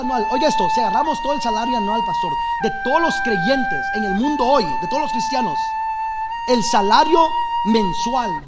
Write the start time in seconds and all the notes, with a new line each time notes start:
0.00 A5
1.04 A#5
2.60 G5
4.22 A5
6.29 A#5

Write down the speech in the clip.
anual, oye esto, si agarramos todo el salario anual, pastor, de todos los creyentes en el mundo hoy, de todos los cristianos, el salario mensual